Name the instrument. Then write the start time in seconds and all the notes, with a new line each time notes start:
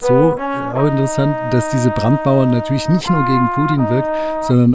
trombone
0.02 B3
0.37 C#4
0.76 D#4
3.06 F4
3.78 D#4